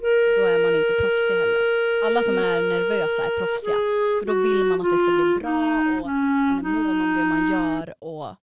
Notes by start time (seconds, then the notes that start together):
0.00 A#4
3.62 G#4
4.24 F#4
4.79 F4
5.41 D#4
6.02 C#4
6.61 D#4